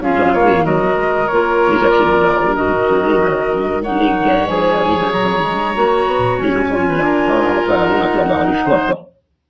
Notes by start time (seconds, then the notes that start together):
0.00 C#4 F4 G#4 F5
0.32 A#3 C#5
0.62 F#3 F#4 A#4 D#5
0.96 G#3
1.27 A#3 F4 C#5
1.90 D5
2.55 D#3 F#4 D#5
3.82 D#4 C#5 F#5
4.47 F3 G#4 G#5
5.12 F#3 A#5
5.42 G#3
5.74 A#3 F#4
6.06 B3
6.38 C#4 G#5
6.71 F4
6.88 B4
7.00 D4 A#4
7.67 D#4 F#5
8.30 D#4
8.64 C5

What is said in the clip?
Vous en avez les accidents de la route, les maladies, les guerres, les incendies, les enfants du Biafra, enfin, on a que l'embarras du choix, quoi.